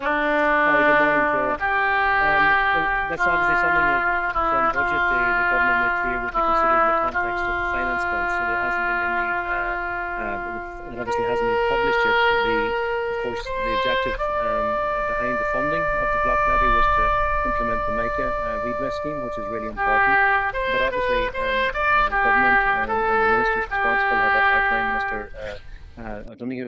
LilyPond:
\new Staff \with { instrumentName = "oboe" } { \time 4/4 \tempo 4 = 76 d'2 g'2 | f'4. e'8 f'2 | e'4 f'2.~ | f'2 ais'2~ |
ais'4 c''4 d''2~ | d''1~ | d''4 g'4 c''8 b'8 c''8 d''8 | g'4 a'4 g'2 | }